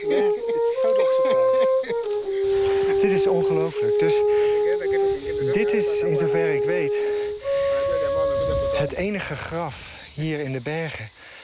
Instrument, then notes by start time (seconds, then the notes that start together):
horn
0.00 G#4
0.39 A#4
0.74 C5
1.86 A#4
2.03 G#4
2.24 G4
3.72 G#4
4.80 G4
5.22 G#4
7.41 C#5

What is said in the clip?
Yes, it's total surprise. Dit is ongelooflijk. Dus dit is, in zover ik weet, het enige graf hier in de bergen...